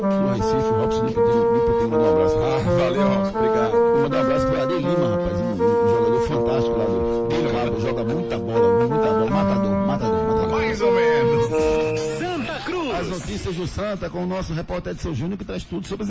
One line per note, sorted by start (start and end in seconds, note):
0.00 0.37 G3
0.37 1.11 A3
1.14 1.88 A#3
1.89 2.63 D#3
2.64 2.95 F3
2.95 3.32 G3
3.32 3.69 A3
3.70 4.07 A#3
4.09 4.81 C4
4.81 5.56 F3
5.58 6.29 A#3
6.29 8.51 A#2
8.53 8.88 A#3
8.88 9.25 A3
9.29 10.00 G3
10.00 10.74 A3
10.79 11.48 A#3
11.48 12.22 D#3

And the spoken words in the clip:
do Recife. Robson do Iputinga, do Iputinga manda um abraço. Ah, valeu, Robson. Obrigado. E mandar um abraço pro Ari Lima, rapaz. Um, um jogador fantástico lá do do Cabo. Joga muita bola, muita bola. Matador, matador, matador. Mais ou menos. Santa Cruz. As notícias do Santa com o nosso repórter Edson Júnior que traz tudo sobre as